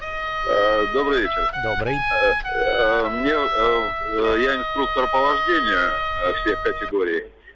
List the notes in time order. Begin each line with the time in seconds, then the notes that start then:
0.00 D#5
1.23 E5
1.52 F#5
1.85 G#5
2.44 F#5
3.03 E5
4.22 D#5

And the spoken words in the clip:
Э, добрый вечер. Добрый. Э, э, мне, я инструктор по вождению всех категорий.